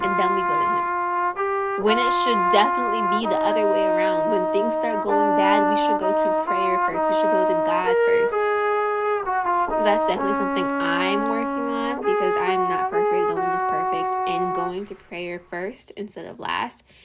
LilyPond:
\new Staff \with { instrumentName = "trombone" } { \time 4/4 \tempo 4 = 130 f'2. g'4 | f'2. dis'4~ | dis'2. d'4~ | d'4 dis'4 f'4 dis'4~ |
dis'4 ais'4 gis'2 | fis'8 f'8 dis'4 cis'2~ | cis'2 gis'4 fis'4 | gis'4 fis'2. | }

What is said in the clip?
And then we go to Him. When it should definitely be the other way around. When things start going bad, we should go to prayer first, we should go to God first that's definitely something I'm working on because I'm not perfect. No one is perfect. And going to prayer first instead of last